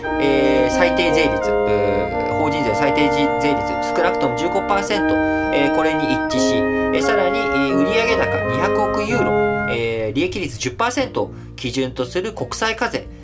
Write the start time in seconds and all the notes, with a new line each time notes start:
0.00 D#4 A#4 G5
0.07 D#4
0.35 D4
0.70 C4 C5
1.08 A#3
1.41 G#3 F5
2.11 A#3 D4 A#4
4.90 D#4 G5
6.29 C4 G#4 D#5
6.98 C#4 F5
7.68 F#3 A#4 D#5
8.03 C4
8.22 A#3
8.38 G#3 C4 G#4
9.09 C#3 G#3 F5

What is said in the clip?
えー、最低税率法人税最低税率少なくとも15%、えー、これに一致し、えー、さらに、えー、売上高200億ユーロ、えー、利益率10%を基準とする国際課税。